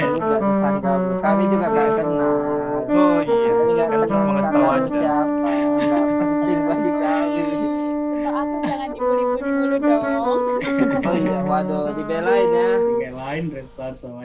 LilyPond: \new Staff \with { instrumentName = "bassoon" } { \time 4/4 \tempo 4 = 147 b8 a8 g4 fis4 g4 | a4 d2 d'4 | ais4. a8 g4 d'8 c'8 | d'1~ |
d'1~ | d'2 b4 cis'4 | d'8 cis'8 b4 cis'4 fis4~ | fis4 gis4 ais2 | }